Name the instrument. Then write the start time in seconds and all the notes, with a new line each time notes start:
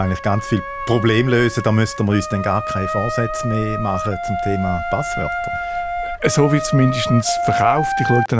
flute
0.01 C#5
2.07 D#5
4.10 F5
6.19 D#5
7.24 F5
7.75 G5